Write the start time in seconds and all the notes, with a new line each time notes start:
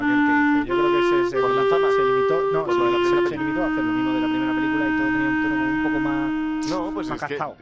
0.00 D4
0.66 F4
1.32 G4
2.65 F4
3.33 D#4